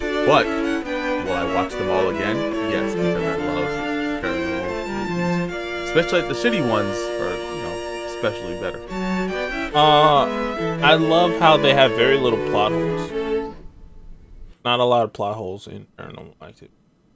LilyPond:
<<
  \new Staff \with { instrumentName = "violin" } { \time 4/4 \tempo 4 = 142 d''4 e''8 fis''8 g''4 fis''8 e''8 | d''4 e''8 d''8 cis''4 d''8 e''8 | f''2 g''4 a''4~ | a''4 f''2 ais''4~ |
ais''1~ | ais''4 a''4 g''4 fis''4 | e''4. d''8 cis''4 d''4 | cis''4 b'2 a'4 | }
  \new Staff \with { instrumentName = "violin" } { \time 4/4 a'2 b'4 cis''4 | b'2 a'2~ | a'2 c''4. ais'8 | c''4 d''2.~ |
d''1~ | d''4 cis''4 d''8 e''8 a'4 | b'4 a'8 gis'8 a'4 b'4 | a'2 gis'4 a'4 | }
  \new Staff \with { instrumentName = "viola" } { \time 4/4 fis'4 e'4 d'4 cis'4 | fis'4 e'2 f'8 cis'8 | d'2 e'4 f'4~ | f'1~ |
f'1~ | f'4 fis'4. e'8 d'4 | b4 e'2.~ | e'4 fis'4 e'8 d'8 cis'4 | }
  \new Staff \with { instrumentName = "cello" } { \time 4/4 d'4 cis'4 b4 ais4 | b8 a8 gis4 a8 g8 f8 e8 | d4 d'4 c'8 ais8 a8 g8 | f4 ais2.~ |
ais1~ | ais4 fis4 b8 cis'8 d'4 | gis4 e4 a4 gis4 | a4 d4 e4 a4 | }
>>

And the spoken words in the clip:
but will I watch them all again? Yes, because I love paranormal movies, especially like the shitty ones are you know especially better. Uh, I love how they have very little plot holes. Not a lot of plot holes in Paranormal Activity,